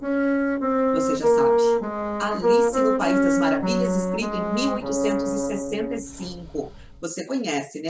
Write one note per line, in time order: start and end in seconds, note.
0.00 0.60 C#4
0.60 1.20 C4
1.22 1.80 A#3
1.80 2.40 G#3
2.41 2.71 A#3
2.72 3.00 C4
3.00 3.60 C#4
3.61 4.19 F#3
4.19 4.79 G#3
4.81 6.01 C#3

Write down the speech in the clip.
Você já sabe, Alice no País das Maravilhas, escrito em 1865. Você conhece, né?